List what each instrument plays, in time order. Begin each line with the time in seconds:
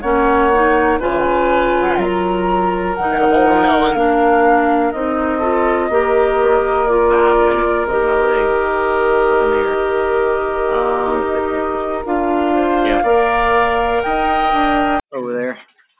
0.00 bassoon A#3, clarinet C#4, oboe C#5, flute F#5
0.53 clarinet D#4
0.99 bassoon C#3, clarinet F4, oboe B4, flute G#5
1.97 bassoon F#3, oboe A#4, flute A#5
2.95 bassoon D#3, clarinet D#4, flute F#5
3.93 bassoon A#3, clarinet D4, flute F5
4.91 bassoon C4, clarinet D#4, flute D#5
5.38 clarinet F4, oboe A4
5.89 bassoon A#3, clarinet G4, oboe A#4
6.87 clarinet F4, flute D5
7.86 bassoon D#3, clarinet G4, flute D#5
11.05 bassoon D#4
12.05 bassoon D4, clarinet F4, flute F5
12.54 oboe C5
13.03 bassoon A#3, clarinet A#4, oboe D5
14.02 bassoon D#4, oboe D#5, flute G5
14.52 bassoon D4